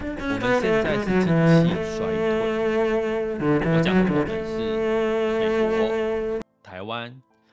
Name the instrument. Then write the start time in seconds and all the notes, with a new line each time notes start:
cello
0.00 D4
0.19 C#4
0.41 B3
0.62 A3
0.87 G#3
1.06 F#3
1.26 E3
1.74 A3
3.40 D3
3.64 E3
3.85 F#3
4.08 D3
4.26 A3